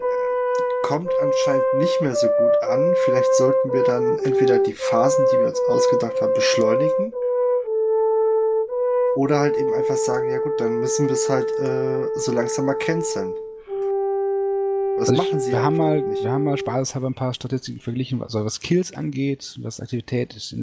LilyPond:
\new Staff \with { instrumentName = "horn" } { \time 4/4 \tempo 4 = 114 b'2 c''2 | d''4 c''2 b'8 a'8 | g'4 c''4. b'4 c''8~ | c''4. b'4 a'4.~ |
a'8 b'4 a'2~ a'8~ | a'1~ | a'2 g'2~ | g'1 | }